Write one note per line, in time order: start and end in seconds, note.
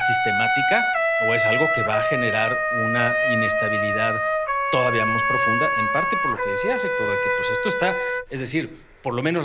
0.00 0.94 F#5
0.94 1.87 E5
1.92 4.47 D#5
4.47 6.34 C#5
6.37 8.25 B4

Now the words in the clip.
sistemática, o es algo que va a generar una inestabilidad todavía más profunda, en parte por lo que decía sector de que pues esto está, es decir, por lo menos